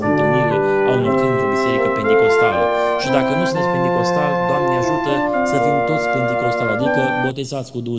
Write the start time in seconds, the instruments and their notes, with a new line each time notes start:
0.00 tuba D3, trombone D4, horn F#4, trumpet D5
0.48 tuba G3, horn G4, trumpet B4
1.02 trombone C4, tuba C4, trumpet E5
1.76 tuba A#3
2.01 tuba A3, horn A4, trumpet F5
2.28 trombone F4
2.51 tuba A#3, horn D5, trumpet G5
3.02 tuba C4, trombone E4, horn C5
3.53 tuba F3, trombone F4, trumpet A5
4.55 tuba F4
4.81 tuba E4
5.05 tuba D4, horn D5
5.32 tuba C4, trumpet F5
5.57 tuba A#3
6.78 tuba B3, trombone D4
6.84 trumpet G5